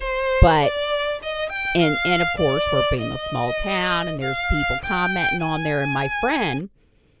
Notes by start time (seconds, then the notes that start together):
0.00 C5
0.60 D5
1.22 D#5
1.49 G5
1.79 F5
2.37 D5
2.97 D#5
4.21 F5
4.82 G5
5.39 G#5